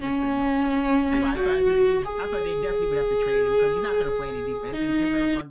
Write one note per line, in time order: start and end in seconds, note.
0.00 1.35 C#4
1.35 2.02 F#4
2.04 4.73 G#4
4.73 5.40 D#4